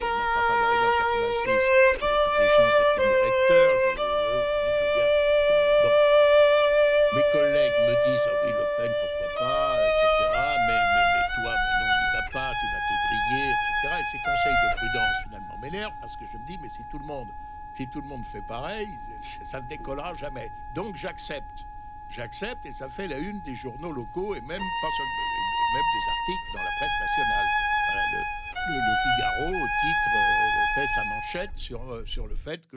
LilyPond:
\new Staff \with { instrumentName = "violin" } { \time 4/4 \tempo 4 = 61 ais'4. c''8 d''4 c''4 | d''1~ | d''4. dis''4 f''4 fis''8~ | fis''8 gis''2 f''8 fis''8 gis''8~ |
gis''1~ | gis''1~ | gis''4 ais''2 gis''4~ | gis''4 fis''4 gis''2 | }